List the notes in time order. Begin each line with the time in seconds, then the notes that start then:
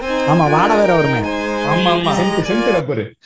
0.00 C4 D#4 C5 G#5
0.42 D4 F4 A#4
0.82 D#4 G5
1.20 G#3 C5 G#5
1.81 F4
2.02 G3 G4 D#5 A#5
2.23 G#3
2.43 A#3 F4 D5 G#5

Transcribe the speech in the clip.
ஆமா வாட வேற வருமே. ஆமா ஆமா. சென்ட் சென்ட் ரப்பரு